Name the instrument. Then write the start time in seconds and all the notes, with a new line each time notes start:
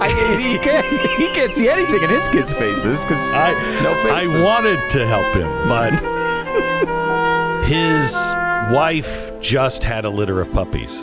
oboe
0.00 A#4
0.41 C5
1.65 C#5
2.46 D#5
2.92 C#5
3.73 C5
4.16 C#5
4.99 C5
5.42 A#4
5.81 G#4
6.02 A#4
6.45 C5
6.85 A#4
7.72 A4
8.12 F4